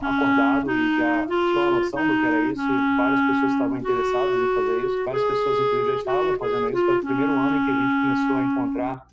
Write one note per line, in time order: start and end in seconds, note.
0.01 0.65 C#4
0.65 1.27 D#4
1.27 1.91 F4
1.93 2.54 D#4
2.54 3.81 C#4
3.81 5.09 F#4
5.10 6.05 G#4
6.05 6.37 F#4
6.39 6.71 G#4
6.72 7.02 F4
7.02 8.93 C#4